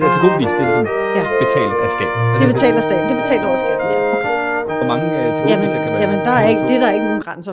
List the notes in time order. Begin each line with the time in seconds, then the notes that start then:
0.00 F3 F4 G#4 C5
0.20 D#4 G4
0.41 A#3 D4 F4 D5
0.62 A3 F5
0.84 G3 G4 A#4 D#5
1.23 A3 F4
1.29 C5
1.68 A#3 A#4 D5
2.14 A#2
2.55 D#3 D#4 G5
2.98 D#4
3.21 D4
3.41 C4 C5
3.61 A#3
3.78 G#3 F5
4.22 A#3 D4 A#4
4.67 D#3 D#4 G5
6.40 D#4